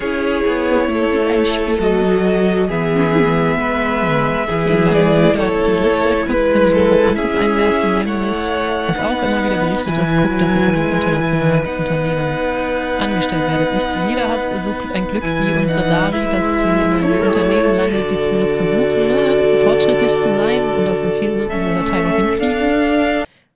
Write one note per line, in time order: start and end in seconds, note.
0.00 0.43 C#4
0.00 1.78 E4
0.00 0.86 G#4
0.00 1.78 C#5
0.46 0.88 B3
0.88 1.78 A3
0.88 2.68 A4
1.78 2.68 F#3
1.78 2.68 F#4
1.78 2.70 D#5
2.68 3.57 E3
2.68 4.48 B3
2.68 3.57 G#4
2.68 4.93 E5
3.57 4.47 G#3
3.57 4.46 B4
4.46 5.35 E3
4.46 8.94 E4
4.46 5.35 G#4
4.93 5.37 D5
5.35 6.25 A3
5.35 6.26 A4
5.35 6.27 C#5
6.26 7.15 G#3
6.26 6.71 B4
6.26 7.15 B4
6.73 7.16 A4
7.15 8.04 C#4
7.15 8.06 G#4
7.15 8.04 E5
8.04 8.94 A3
8.04 8.96 C#5
8.04 9.85 F#5
8.94 9.85 B3
8.94 9.84 D#4
8.94 17.01 B4
9.85 10.29 E3
9.85 11.62 E4
9.85 11.64 G#5
10.29 10.73 F#3
10.74 11.19 G#3
11.19 11.64 E3
11.62 15.22 B3
11.62 15.20 D#4
11.62 15.20 F#5
15.20 16.12 E3
15.20 15.66 E4
15.20 15.65 G#5
15.68 16.11 D#4
15.68 16.12 F#5
16.11 17.02 G#3
16.11 17.89 E4
16.11 17.01 E5
17.01 17.92 A3
17.01 23.25 A4
17.01 17.91 C#5
17.89 21.50 D3
17.89 21.48 F#4
17.89 21.49 D5
21.49 22.37 A3
21.49 22.39 C#4
21.49 22.38 E5
22.37 23.25 D4
22.37 23.25 F5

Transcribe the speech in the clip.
Kurze Musikeinspielung. ja, okay, solange du da die Liste guckst, könnte ich noch was anderes einwerfen, nämlich, was auch immer wieder berichtet ist, guckt, dass ihr von einem internationalen Unternehmen angestellt werdet. Nicht jeder hat so ein Glück wie unsere Dari, dass sie in einem ja. Unternehmen landet, die zumindest versuchen, ne, fortschrittlich zu sein und das in vielen Dateien auch hinkriegen.